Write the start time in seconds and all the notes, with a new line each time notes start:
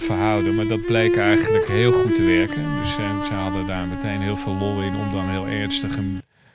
0.01 E4
0.83 F4
1.24 E4
1.44 A4
1.68 F#4
2.07 E4
2.47 D4
3.72 C#4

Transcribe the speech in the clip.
verhouden. Maar dat bleek eigenlijk heel goed te werken. Dus ze hadden daar meteen heel veel lol in om dan heel ernstig een